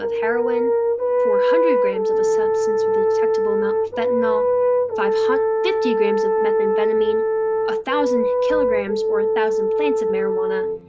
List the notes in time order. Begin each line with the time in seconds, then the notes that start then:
0.00 A#4
0.98 B4
1.93 A4
3.92 B4
4.89 A4
7.87 B4
8.87 A4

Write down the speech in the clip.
of heroin, 400 grams of a substance with a detectable amount of fentanyl, 50 grams of methamphetamine, 1,000 kilograms or 1,000 plants of marijuana,